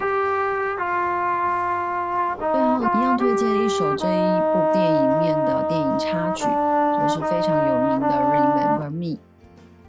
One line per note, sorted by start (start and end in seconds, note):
0.00 0.77 G4
0.77 2.37 F4
2.40 2.80 D#4
2.82 3.19 F4
3.19 3.99 G4
3.99 6.39 D#4
6.39 7.19 D4
7.21 8.00 D#4
8.00 8.80 D4